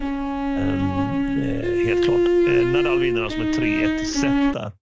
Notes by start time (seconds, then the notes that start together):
0.00 C#4
1.62 F4
3.29 D#4
4.14 C#4